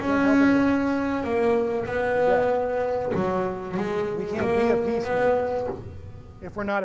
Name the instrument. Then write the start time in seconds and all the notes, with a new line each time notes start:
double bass
0.00 C#4
1.24 A#3
1.85 B3
3.14 F#3
3.77 G#3
4.41 A#3
5.04 B3